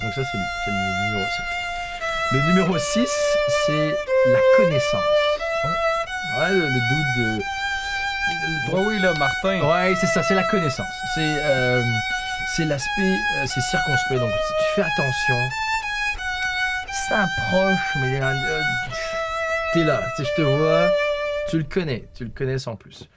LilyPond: \new Staff \with { instrumentName = "violin" } { \time 4/4 \tempo 4 = 89 f''2. e''4 | d''2 c''4 d''4 | e''4 fis''2 g''4~ | g''4 fis''4 e''2 |
fis''2. gis''4 | fis''4 dis''4 gis''4 a''8 gis''8 | fis''4 g''2 fis''4 | e''2 d''2 | }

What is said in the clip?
Donc ça, c'est lui, c'est le numéro 7. Le numéro 6, c'est la connaissance. Oh. Ouais, le, le doute de... oui, là, Martin. Ouais, c'est ça, c'est la connaissance. C'est euh, l'aspect, euh, c'est circonspect. Donc, si tu fais attention, c'est un proche, mais euh, t'es là. Si je te vois, tu le connais. Tu le connais sans plus.